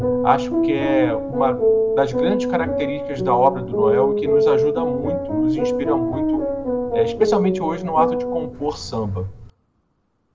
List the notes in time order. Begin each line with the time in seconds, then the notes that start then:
0.00 B3
0.51 E4
0.80 D#4
1.06 C#4
1.33 B3
1.59 A3
2.12 B3
2.65 C#4
3.18 F#3
3.71 G#3
4.25 A3
4.75 B3
5.03 C#4
5.29 D#4
5.57 B3
5.84 E4
6.11 D#4
6.38 C#4
6.65 B3
6.90 A#3
7.18 G#3
7.42 F#3
7.96 B3